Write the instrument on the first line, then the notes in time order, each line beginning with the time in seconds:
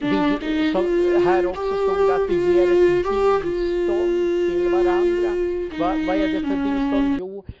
viola
0.01 D4
0.41 D#4
0.75 F4
1.55 G4
2.28 F4
3.04 G4
3.42 F4
5.71 D#4
6.43 C#4